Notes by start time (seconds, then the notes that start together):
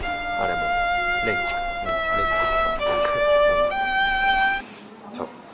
0.02 F5
1.85 E5
2.79 D5
3.70 G5